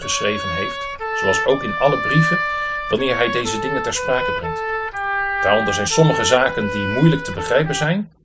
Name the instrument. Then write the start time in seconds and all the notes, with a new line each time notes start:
oboe
0.00 C#5
0.99 A4
1.48 D5
2.97 C#5
3.44 A4
3.95 B4
4.42 A4
4.92 G4
5.90 A4
6.40 B4
7.37 A4
7.65 G4